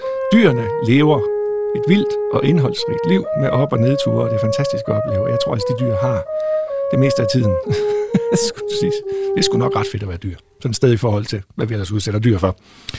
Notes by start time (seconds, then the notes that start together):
0.00 C5
0.44 A#4
0.95 G#4
2.78 A#4
3.23 D#5
3.71 C#5
4.85 D#5
5.07 C#5
5.57 B4
5.78 C#5
6.25 D#5
6.67 C#5
7.40 C5
7.63 G#4
8.08 A#4
8.56 G#4
9.02 G4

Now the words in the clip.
Dyrene lever et vildt og indholdsrigt liv med op- og nedture, og det er fantastisk at opleve. Jeg tror, at de dyr har det meste af tiden. det er sgu nok ret fedt at være dyr. Sådan et sted i forhold til, hvad vi ellers udsætter dyr for.